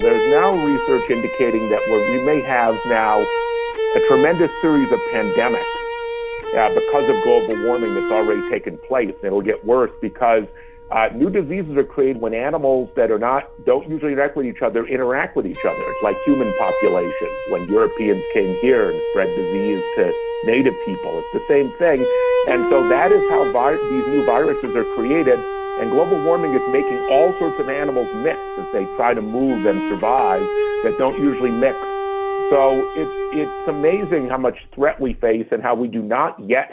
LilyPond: \new Staff \with { instrumentName = "violin" } { \time 4/4 \tempo 4 = 56 a'8 ais'8 c''4. ais'4 a'8 | ais'2 a'4 f'4 | ais'1~ | ais'2~ ais'8 c''4.~ |
c''8 ais'2.~ ais'8~ | ais'8 b'8 f'8 g'8 gis'4 g'4~ | g'2.~ g'8 dis'8 | gis'4 g'2. | }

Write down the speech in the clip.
There's now research indicating that we may have now a tremendous series of pandemics uh, because of global warming that's already taken place. And it'll get worse because uh, new diseases are created when animals that are not don't usually interact with each other interact with each other. It's like human populations. When Europeans came here and spread disease to native people, it's the same thing. And so that is how vi- these new viruses are created. And global warming is making all sorts of animals mix as they try to move and survive that don't usually mix. So it, it's amazing how much threat we face and how we do not yet